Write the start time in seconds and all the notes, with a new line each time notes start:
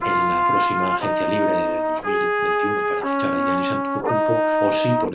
0.00 F4
1.01 D#4
2.03 G#4
3.02 C#4
4.05 D#4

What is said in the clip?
en la próxima agencia libre de 2021 para fichar a Giannis Antetokounmpo o si por